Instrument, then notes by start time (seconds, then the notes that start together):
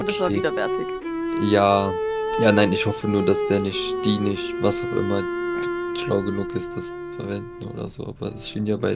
violin
0.00 G#4
0.35 F#4
1.03 E4
1.68 A4
3.01 G#4
3.71 F#4
4.33 F4